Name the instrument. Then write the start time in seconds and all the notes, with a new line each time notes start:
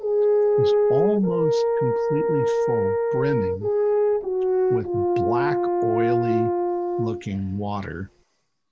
horn
0.00 G#4
1.23 A#4
3.61 G#4
4.23 F#4
4.83 F4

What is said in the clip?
is almost completely full, brimming with black, oily looking water.